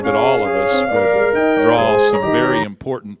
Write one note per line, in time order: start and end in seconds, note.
0.00 0.44 C#4
0.00 0.70 C#4
0.00 0.46 G#4
0.00 1.34 F5
0.44 0.88 G#4
0.44 0.88 C#5
0.70 0.89 C4
0.88 1.11 A#3
0.88 1.77 A#4
0.88 1.32 D5
1.13 1.32 G#3
1.32 1.76 D#4
1.32 1.57 D#5
1.32 1.78 G5
1.57 1.79 C#5
1.77 2.21 G#3
1.77 2.21 G#4
1.77 2.11 C5
1.77 2.10 G#5
2.11 2.22 C#5
2.11 2.64 A#5
2.22 2.64 D#3
2.22 2.64 G4
2.22 2.41 D#5
2.41 2.63 C#5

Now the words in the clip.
but all of us would draw some very important